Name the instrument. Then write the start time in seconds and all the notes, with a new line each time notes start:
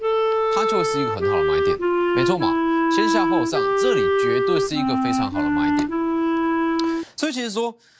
clarinet
0.00 A4
1.19 G4
1.78 F4
2.37 E4
3.51 G4
4.71 C4
5.30 D4
5.88 E4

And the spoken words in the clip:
它就会是一个很好的买点，没错嘛？先下后上，这里绝对是一个非常好的买点。所以其实说，